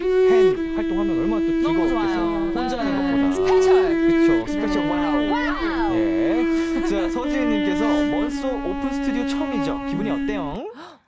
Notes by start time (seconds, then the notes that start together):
0.00 F#4
0.56 E4
2.79 C#4
3.35 F#4
3.87 E4
4.46 D4
5.59 E4
7.22 D4
8.30 C#4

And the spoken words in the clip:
팬 활동하면 얼마나 또 즐거웠겠어요. 좋아요. 혼자 네. 하는 것보다. Special. 그쵸. Special 네. 와우. 와우! 예. 자, 서지혜님께서 먼소 오픈 스튜디오 처음이죠. 기분이 어때요?